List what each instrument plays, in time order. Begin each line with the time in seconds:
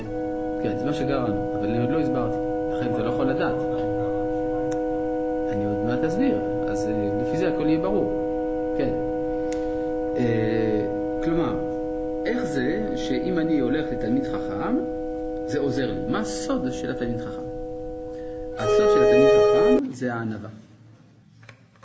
0.00 double bass B3, horn D#4, saxophone B4, violin F#5
18.57 horn G#4, violin D#5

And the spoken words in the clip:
כן, זה מה שקראנו, אבל אני עוד לא הסברתי, לכן אתה לא יכול לדעת. אני עוד מעט אסביר, אז אה, לפי זה הכל יהיה ברור. כן. אה, כלומר, איך זה שאם אני הולך לתלמיד חכם, זה עוזר לי? מה הסוד של התלמיד חכם? הסוד של התלמיד חכם זה הענווה.